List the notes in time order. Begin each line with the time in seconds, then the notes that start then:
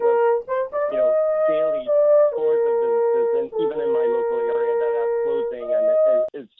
0.00 A#4
0.47 C5
0.72 D5
0.91 D#5
1.86 D5
2.32 A#4
3.51 A4
3.72 A#4
5.59 D#5